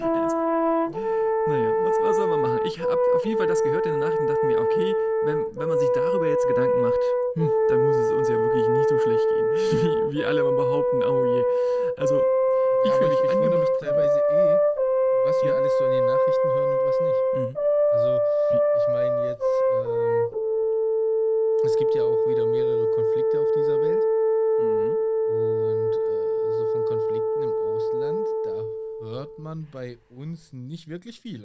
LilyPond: \new Staff \with { instrumentName = "horn" } { \time 4/4 \tempo 4 = 65 e'4 a'2 b'8 a'8~ | a'2 b'2 | a'2. b'4~ | b'4 c''2 d''4 |
c''2. d''4~ | d''4 c''8 ais'8 a'2~ | a'1~ | a'1 | }